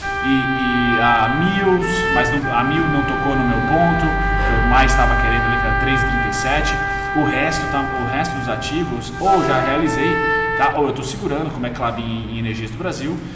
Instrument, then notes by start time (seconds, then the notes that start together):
oboe
0.01 G4
1.80 A4
2.41 G4
9.23 E4
9.83 A4